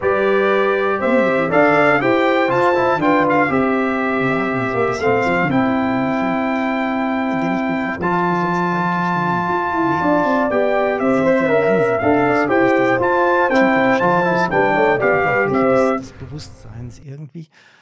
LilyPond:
<<
  \new Staff \with { instrumentName = "trumpet" } { \time 4/4 \tempo 4 = 120 d''2 e''4 f''4 | g''4 a''4 g''8 f''8 e''4~ | e''2 f''4 g''4~ | g''1 |
a''1~ | a''4 g''4 e''2 | f''4 g''4 a''4 g''4 | a''4 g''4 f''4 e''4 | }
  \new Staff \with { instrumentName = "horn" } { \time 4/4 b'2 c''4 d''4 | c''2 b'4 c''4~ | c''1~ | c''1~ |
c''1 | d''2 c''4 e''4~ | e''8 d''8 c''2.~ | c''4 b'8 cis''8 d''8 b'8 c''4 | }
  \new Staff \with { instrumentName = "trombone" } { \time 4/4 g'2. a'4 | g'4 f'8 e'8 f'4 g'4~ | g'2 c'4 e'4~ | e'1 |
f'1~ | f'4 g'4. c''8 ais'4 | a'4 g'4 f'4 e'4 | f'8 e'8 d'4 g'2 | }
  \new Staff \with { instrumentName = "tuba" } { \time 4/4 g2 c'4 d'4 | e'4 f'4 d'4 c'4~ | c'4. ais8 a8 f8 c'4~ | c'1 |
f2. f'8 e'8 | d'8 c'8 b4 c'4 cis'4 | d'4 e'4 f'4 c'4 | f4 g8 a8 b8 g8 c'4 | }
>>